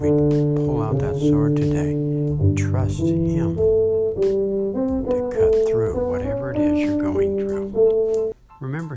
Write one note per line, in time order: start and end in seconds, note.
0.00 0.86 D3
0.90 1.20 C#3
1.20 2.38 D3
2.39 2.98 G2
2.98 3.55 E3
3.55 4.15 A3
4.16 4.74 G3
4.74 5.03 C4
5.06 5.34 B3
5.34 5.93 A3
5.94 6.23 B3
6.23 6.53 C#4
6.54 7.13 D4
7.13 7.72 G3
7.74 8.32 A3